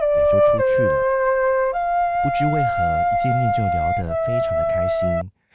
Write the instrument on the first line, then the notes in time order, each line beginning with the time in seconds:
flute
0.00 D5
0.58 C5
1.73 F5
4.06 E5